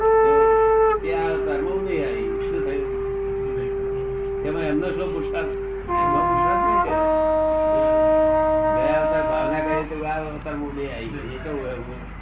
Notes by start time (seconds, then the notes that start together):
0.00 A4
0.98 G4
5.87 F4
6.88 D#4